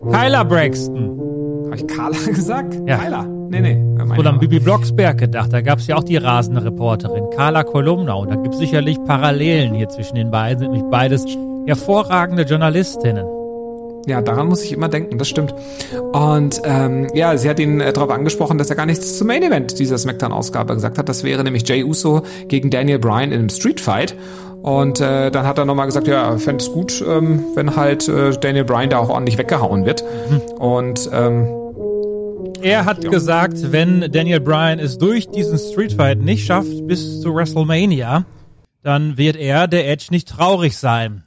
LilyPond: \new Staff \with { instrumentName = "tuba" } { \time 4/4 \tempo 4 = 51 ais,8 c8 d8 dis8 f4 ais,4~ | ais,4 f4 ais4 c'4 | cis'4 c'4 cis'4 ais4 | gis4 cis'8 b8 ais4 gis4 |
fis1~ | fis4 b8 cis'8 dis'8 b8 e'8 dis'8 | cis'8 b8 ais4 b8 ais8 gis8 fis8 | e4 fis4 gis8 gis,8 dis4 | }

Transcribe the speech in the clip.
Kyla Braxton. Habe ich Carla gesagt? Ja. Kyla. Nee, nee. äh, Oder an. Bibi Blocksberg gedacht. Da gab's ja auch die rasende Reporterin, Carla Kolumna. Und da gibt's sicherlich Parallelen hier zwischen den beiden. Sind nämlich beides hervorragende Journalistinnen. Ja, daran muss ich immer denken, das stimmt. Und ähm, ja, sie hat ihn äh, darauf angesprochen, dass er gar nichts zum Main Event dieser SmackDown-Ausgabe gesagt hat. Das wäre nämlich Jay Uso gegen Daniel Bryan in einem Street Fight. Und äh, dann hat er nochmal gesagt, ja, er fände es gut, ähm, wenn halt äh, Daniel Bryan da auch ordentlich weggehauen wird. Und ähm, Er hat Ja. gesagt, wenn Daniel Bryan es durch diesen Street Fight nicht schafft bis zu WrestleMania, dann wird er, der Edge, nicht traurig sein.